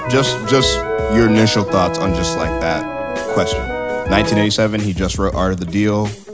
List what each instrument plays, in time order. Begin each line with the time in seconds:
0.00 tuba B2, trombone D#4, horn F#4, trumpet B4
0.43 tuba G#3, trombone E4, horn B4, trumpet E5
0.82 tuba A3, horn C#5, trumpet F#5
1.25 tuba B3, trombone D#4, horn B4
1.65 tuba E3, trombone E4, trumpet G#5
2.46 tuba E4
2.67 tuba D#4
2.84 tuba C#4, horn C#5
3.06 tuba B3
3.24 tuba A3, trumpet F#5
3.65 tuba B3, trombone D#4, horn B4
4.05 tuba E3, trombone E4, trumpet G#5
4.30 trombone D#4